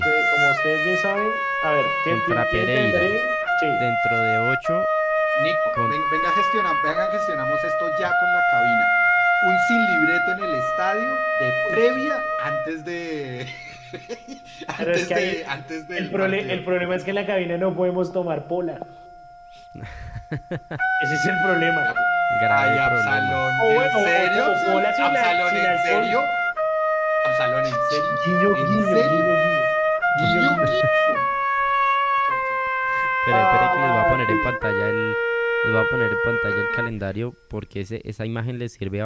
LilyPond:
\new Staff \with { instrumentName = "trumpet" } { \time 4/4 \tempo 4 = 52 f''8 dis''8 cis''4 dis''4 f''4 | dis''4 cis''4 dis''4 f''4~ | f''4 dis''2 f''4~ | f''1~ |
f''2 fis''4 f''4 | fis''4 f''2 dis''4 | d''4 dis''4 f''8 dis''8 cis''4 | c''2 ais'2 | }